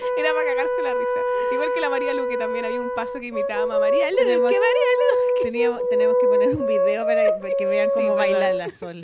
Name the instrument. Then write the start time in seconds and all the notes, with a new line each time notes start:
horn
0.00 B4
3.31 C#5
3.53 B4
3.70 C#5
4.13 B4
5.54 A#4
5.76 B4
6.57 C#5
6.99 D#5
7.40 C#5